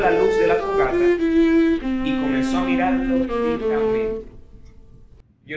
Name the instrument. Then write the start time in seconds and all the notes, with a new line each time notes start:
viola
0.00 A4
0.59 G4
0.91 F4
1.19 E4
1.81 C4
3.28 A#3
3.60 A3